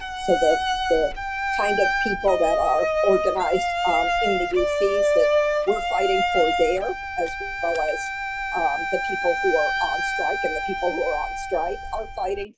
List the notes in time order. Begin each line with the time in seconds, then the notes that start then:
0.00 F#5
1.15 G5
2.27 D#5
3.39 F5
4.55 D5
5.67 F5
6.80 G5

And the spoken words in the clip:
So the, the kind of people that are organized in the UCs that we're fighting for there, as well as um, the people who are on strike and the people who are on strike are fighting